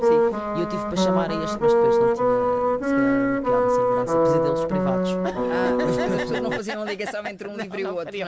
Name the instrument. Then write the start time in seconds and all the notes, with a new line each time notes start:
bassoon
0.00 A#3
0.30 G#3
0.95 F#3
1.26 G#3
1.60 A#3
2.16 B3
2.80 C#4
3.43 B3
4.05 E3
4.70 F#3
5.33 B2